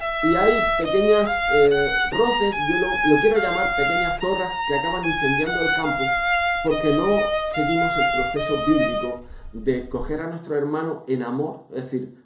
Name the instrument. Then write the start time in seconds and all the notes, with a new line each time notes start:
violin
0.00 E5
0.84 D#5
1.26 F5
1.71 F#5
2.11 A#5
2.52 G#5
3.34 F5
4.20 A#5
5.03 G#5
5.46 F#5
5.84 F5
6.70 D#5
7.53 F5
8.36 D#5